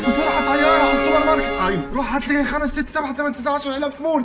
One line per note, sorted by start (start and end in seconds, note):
0.00 1.90 C#4
0.00 1.91 G#4
0.00 1.88 C#5
0.00 1.89 F5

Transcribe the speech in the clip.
بسرعة طيارة على السوبر ماركت. أيوه. روح هات لي 5 6 7 8 9 10 علب فول.